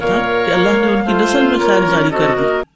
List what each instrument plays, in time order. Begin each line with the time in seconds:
0.00 bassoon A#2, clarinet A#4, oboe C#5, flute F5
0.52 bassoon A#3
1.05 bassoon A3, clarinet F4, oboe C5
1.58 bassoon A#3, oboe A#4, flute C#5
1.87 bassoon C#4
2.10 bassoon C4, clarinet F#4, oboe A4, flute D#5
2.35 bassoon A#3, oboe A#4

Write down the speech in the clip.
تھا کہ اللہ نے ان کی نسل میں خیر جاری کر دی۔